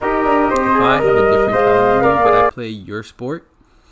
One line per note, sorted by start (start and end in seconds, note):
0.01 0.24 D#4
0.01 0.73 G4
0.01 0.50 A#4
0.01 1.52 D#5
0.24 0.49 D4
0.50 1.01 C4
0.50 0.87 C5
0.73 0.98 G#4
0.88 1.01 D5
0.98 1.52 G3
0.98 1.49 A#4
1.04 2.03 D#5
1.52 2.03 G#3
1.52 2.01 C5
1.52 2.49 F5
2.01 2.49 A#3
2.01 2.24 A#4
2.01 2.49 D5
2.24 2.49 G#4